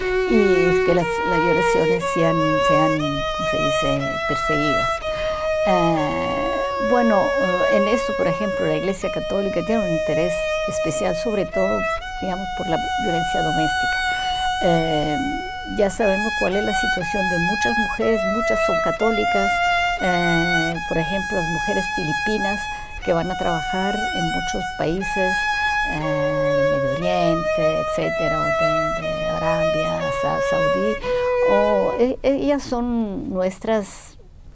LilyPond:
\new Staff \with { instrumentName = "violin" } { \time 4/4 \tempo 4 = 60 fis'4 ais'4 cis''4 dis''4 | e''4 dis''4 cis''2~ | cis''4 dis''2~ dis''8 e''8 | fis''1 |
gis''8 fis''8 gis''4 e''4 f''4 | fis''8. gis''2~ gis''16 fis''4~ | fis''4 gis''4 cis''4 dis''4 | e''4 dis''4 cis''4 b'4 | }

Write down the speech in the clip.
y que las, las violaciones sean, sean, ¿cómo se dice?, perseguidas. Eh, bueno, eh, en esto, por ejemplo, la Iglesia Católica tiene un interés especial, sobre todo, digamos, por la violencia doméstica. Eh, ya sabemos cuál es la situación de muchas mujeres, muchas son católicas, por ejemplo, las mujeres filipinas que van a trabajar en muchos países eh, de Medio Oriente, etcétera, o de, Arabia, Saudí, o e, ellas son nuestras,